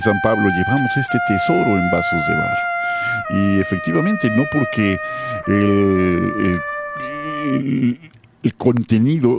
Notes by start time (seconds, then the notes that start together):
0.00 G5
1.08 F5
3.24 D#5
5.43 D5